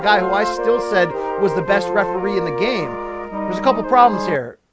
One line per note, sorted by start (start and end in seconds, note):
0.00 0.55 A3
0.00 1.09 F4
0.00 0.82 C5
0.00 0.55 F5
0.55 1.09 A#3
0.55 1.09 D5
0.82 1.64 A#4
1.09 1.64 D#3
1.09 1.64 G4
1.09 2.17 C5
1.64 2.19 F3
1.64 3.28 F4
1.64 2.16 A4
2.16 2.74 A#3
2.16 3.80 A#4
2.16 3.26 D5
2.76 3.30 G#3
3.28 3.84 G3
3.28 4.36 D#4
3.28 3.83 D#5
3.83 4.10 G#3
3.83 4.36 G#4
3.83 4.36 C5
4.10 4.36 G3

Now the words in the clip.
guy who I still said was the best referee in the game. There's a couple problems here.